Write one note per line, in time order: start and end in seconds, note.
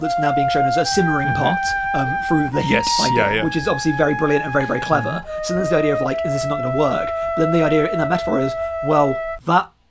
0.00 0.83 F5
0.83 2.50 G5
2.52 3.35 A#5
3.36 5.23 G#5
5.24 6.05 D#5
6.05 9.38 E5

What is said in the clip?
that's now being shown as a simmering pot um, through the heat, Mm-hmm. Yes, idea, yeah, Mm-hmm. yeah. which is obviously very brilliant and very very clever. So then there's the idea of like, is this not going to work? But then the idea in that metaphor is, well, that